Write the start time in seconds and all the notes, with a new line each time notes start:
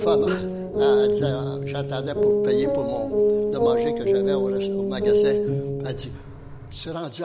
0.00 G#3
0.24 F#3
0.74 G#3
1.18 C#3
2.15 G#3
2.63 C#4
3.11 G#3
3.58 A#3
4.03 G3
5.00 G#3
5.47 C#3